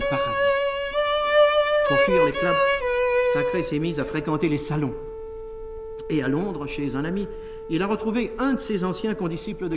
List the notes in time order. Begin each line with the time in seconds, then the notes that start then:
0.00 C#5
0.92 D5
1.85 C#5
2.08 B4
2.34 C#5
2.80 B4
3.73 A4